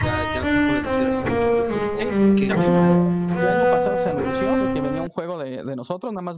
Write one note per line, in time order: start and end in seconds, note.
0.01 0.42 D#4
0.42 0.84 D4
0.84 1.26 C4
1.28 1.69 A#3
1.69 2.10 G#3
2.10 2.52 G3
2.55 3.34 F3
3.34 4.19 B3
4.24 5.07 C4